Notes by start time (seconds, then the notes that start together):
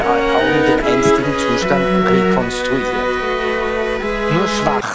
0.00 A#3 C#4 A#4 F#5
0.38 B3 D#4
0.81 C#4 E4 G#4 E5
1.21 G#4 B4 D#5
1.60 F#3 F#4 E5
2.02 A#4
2.41 B3 B4 D#5
3.20 A3
4.00 G#3 G#4 E5